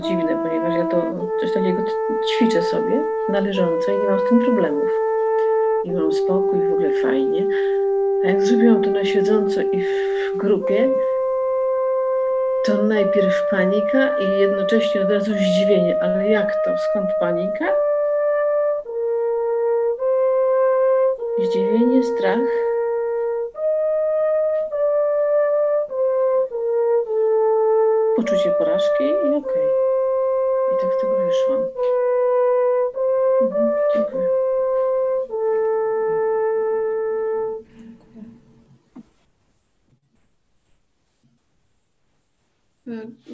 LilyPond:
\new Staff \with { instrumentName = "horn" } { \time 4/4 \tempo 4 = 51 e'4 a'2 b'4 | a'4 g'2.~ | g'4 c''2 d''4~ | d''4 dis''2 d''4 |
ais'4 c''4 ais'2 | dis''4 d''4 c''8 ais'8 a'4 | d''4 c''2 b'4 | c''8 d''8 c''4 a'2 | }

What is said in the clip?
dziwne, ponieważ ja to coś takiego ćwiczę sobie należąco i nie mam z tym problemów. I mam spokój, w ogóle fajnie. A jak zrobiłam to na siedząco i w grupie, to najpierw panika i jednocześnie od razu zdziwienie. Ale jak to? Skąd panika? Zdziwienie, strach. Poczucie porażki i okej. I tak z tego wyszłam. Mhm, dziękuję. Y,